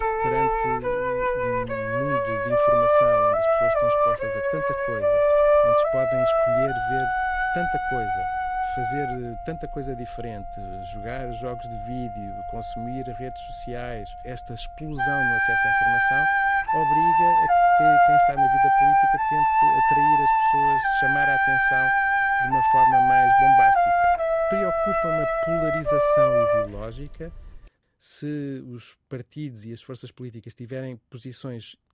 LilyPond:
\new Staff \with { instrumentName = "flute" } { \time 4/4 \tempo 4 = 72 a'4 b'4 cis''4 d''4 | e''8 d''8 cis''4 d''4 e''4 | fis''2. f''4~ | f''1~ |
f''2 g''2 | a''4 f''4 g''4 a''4~ | a''4 g''2 a''8 g''8~ | g''8 f''8 e''2 d''4 | }